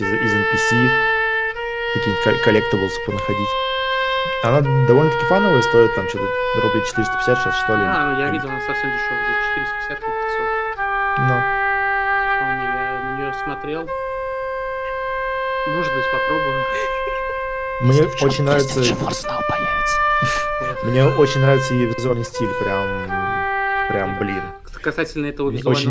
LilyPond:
\new Staff \with { instrumentName = "oboe" } { \time 4/4 \tempo 4 = 78 a'2 ais'2 | c''2 ais'2 | b'4 fis'2 gis'4~ | gis'4 a'4 g'2~ |
g'2 c''2~ | c''1~ | c''4 d''2 c''4~ | c''4 b'4 g'2 | }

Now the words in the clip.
из, из NPC, какие-нибудь кол- коллектаблсы понаходить. Она довольно-таки фановая, стоит там что-то рублей 450 сейчас, что ли. Да, ну я видел, она совсем дешевая, где-то 450 или 500. Ну, Вполне, я на нее смотрел. Может быть, попробую. мне Если очень нравится... Если GeForce Now появится. Вот. Мне очень нравится ее визуальный стиль, прям, прям, блин. Касательно этого Очень визуального